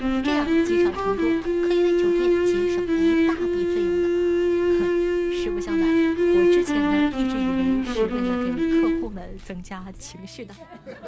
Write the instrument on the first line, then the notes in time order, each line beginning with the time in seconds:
viola
0.00 C4
0.24 D4
0.46 E4
0.67 F4
0.95 G4
1.17 E4
1.45 F4
2.87 E4
3.37 F4
5.67 E4
6.16 F4
6.67 D4
7.11 C4
7.86 B3
7.95 A3
8.09 B3
8.57 E4